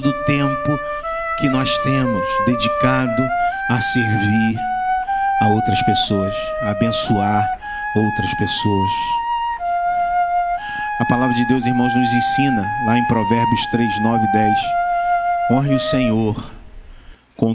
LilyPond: \new Staff \with { instrumentName = "flute" } { \time 4/4 \tempo 4 = 119 d''2 e''4 d''4 | c''4 d''4 e''8 f''8 g''4~ | g''4 fis''4 g''4 fis''4 | dis''2 fis''4 gis''4~ |
gis''4 ais''2 f''4~ | f''4 gis''2 g''4~ | g''4 gis''4 ais''4 gis''4 | g''4 f''2 dis''4 | }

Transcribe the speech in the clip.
do tempo que nós temos dedicado a servir a outras pessoas, a abençoar outras pessoas. A palavra de Deus, irmãos, nos ensina lá em Provérbios 3, 9 e 10. Honre o Senhor com